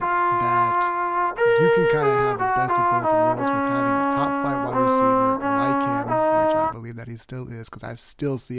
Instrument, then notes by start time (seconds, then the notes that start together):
trombone
0.00 F4
1.37 A#4
2.01 G#4
2.38 F#4
2.68 F4
3.02 D#4
3.36 C#4
4.73 C4
5.39 C#4
6.08 D#4